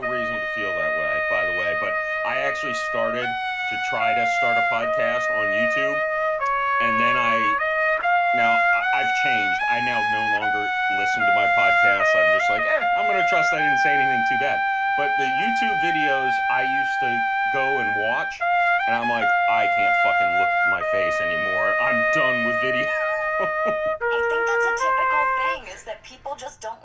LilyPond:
\new Staff \with { instrumentName = "trumpet" } { \time 4/4 \tempo 4 = 75 dis''1 | fis''4 f''4 dis''2 | cis''4. dis''8 f''4 fis''4 | gis''4 fis''4 f''4 dis''8 f''16 dis''16 |
f''4 g''2.~ | g''2. f''8 g''16 gis''16 | f''2 dis''2~ | dis''2 ais'4 c''4 | }